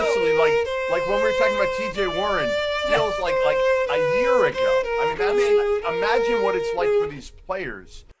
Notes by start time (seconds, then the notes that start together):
0.00 A#4
0.65 C5
1.94 D5
3.24 C5
3.87 B4
4.53 C5
4.83 A#4
5.17 G#4
5.82 A#4
6.77 G#4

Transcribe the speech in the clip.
honestly, like like when we were talking about T.J. Warren, Yeah. feels like like a year ago. I mean, that's mean- imagine what it's like for these players